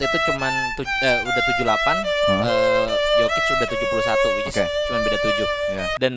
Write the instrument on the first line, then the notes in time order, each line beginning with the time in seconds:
violin
0.01 E5
0.38 A5
0.84 G5
1.25 F5
1.65 E5
2.03 D5
2.46 C5
2.88 D5
3.29 E5
3.69 C#5
4.53 D5
5.78 D#5